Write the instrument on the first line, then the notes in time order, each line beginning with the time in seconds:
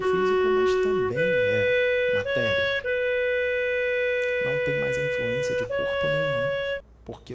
clarinet
0.00 F#4
1.14 B4
2.25 C#5
2.84 B4
5.69 C#5